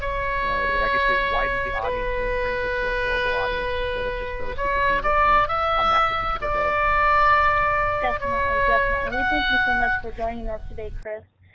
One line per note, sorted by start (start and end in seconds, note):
0.00 1.82 C#5
1.83 4.55 B4
4.57 5.02 C#5
5.02 5.48 D5
5.48 6.38 E5
6.41 8.20 D5
8.20 9.10 C#5
9.10 10.01 F#5